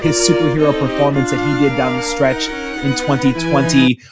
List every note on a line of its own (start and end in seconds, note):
0.00 0.56 A#3
0.00 0.56 F4
0.00 0.56 A#4
0.00 0.57 D5
0.56 1.11 C4
0.56 1.10 D#4
0.56 0.85 A4
0.56 1.13 D#5
0.85 1.13 G4
1.10 2.21 D4
1.10 1.67 F4
1.10 2.24 F5
1.16 1.67 D4
1.67 2.22 A#3
1.67 2.78 A#4
2.24 3.34 D#4
2.24 2.50 D#4
2.24 3.35 F#5
2.50 2.78 C#4
2.79 3.35 B3
2.79 3.88 B4
3.34 3.88 E3
3.34 3.61 E4
3.34 3.88 G#5
3.61 3.88 D#4